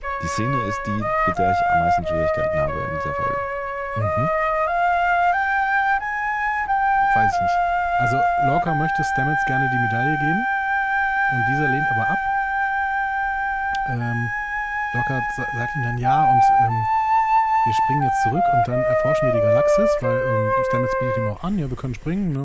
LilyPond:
\new Staff \with { instrumentName = "flute" } { \time 4/4 \tempo 4 = 90 cis''4. dis''8 f''4 dis''4 | cis''2 dis''4 f''4 | g''4 gis''4 g''4 f''4~ | f''4 g''2.~ |
g''1~ | g''4 gis''2. | g''4 a''2 g''8 f''8 | dis''4 d''4 c''2 | }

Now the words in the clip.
die Szene ist die, mit der ich am meisten Schwierigkeiten habe in dieser Folge. Mhm. Weiß ich nicht. Also Lorca möchte Stamets gerne die Medaille geben und dieser lehnt aber ab. Ähm, sa- sagt ihm dann ja und ähm, wir springen jetzt zurück und dann erforschen wir die Galaxis, weil ähm, Stamets bietet ihm auch an, ja, wir können springen, ne?